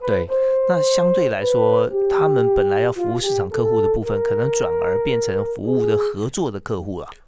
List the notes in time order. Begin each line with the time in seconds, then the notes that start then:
0.00 B4
0.28 C5
1.38 B4
1.89 G4
2.96 F4
3.22 G4
3.51 A4
4.02 A#4
5.63 G#4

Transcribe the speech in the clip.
对，那相对来说，他们本来要服务市场客户的部分，可能转而变成服务的合作的客户了。